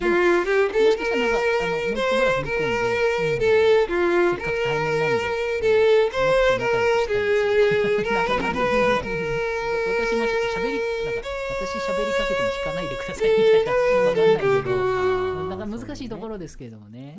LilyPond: \new Staff \with { instrumentName = "violin" } { \time 4/4 \tempo 4 = 123 f'4 g'8 a'8 ais'2 | c''4 ais'2 a'4 | f'4 ais'2~ ais'8 a'8~ | a'8 c''4 ais'4 gis'4.~ |
gis'8 ais'8 b'16 ais'16 b'4 ais'4.~ | ais'2. cis''4~ | cis''2. a'4 | b'4 a'8 g'8 fis'2 | }